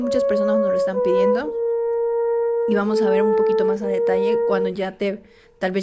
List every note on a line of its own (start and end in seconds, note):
0.00 0.93 C#5
0.93 1.40 B4
1.43 2.84 A#4
2.84 3.79 A4
3.80 4.75 A#4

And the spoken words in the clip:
muchas personas nos lo están pidiendo. Y vamos a ver un poquito más a detalle cuando ya te, tal vez